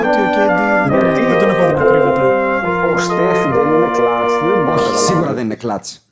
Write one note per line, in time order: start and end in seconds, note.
0.00 0.87 B3
0.00 0.89 D4
0.00 0.90 D5
0.00 0.46 G5
0.48 0.89 F5
0.89 1.30 C4
0.89 1.75 G4
0.89 2.63 C5
0.89 1.76 D#5
1.30 1.74 A#3
1.75 2.19 A3
1.75 2.62 C4
1.75 3.09 F5
2.19 2.62 G3
2.62 3.49 F3
2.62 5.24 F4
2.62 3.07 A#4
3.07 3.50 A4
3.07 3.51 D#5
3.50 5.24 A#3
3.50 5.24 A#4
3.50 5.24 D5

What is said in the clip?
ότι ο KD δεν, Γιατί είναι, δεν τον έχω δει ο- να ο- κρύβεται. Ο Στεφ δεν είναι κλατς. Δεν μπορώ να Όχι, καταλάβω. σίγουρα δεν είναι κλατς.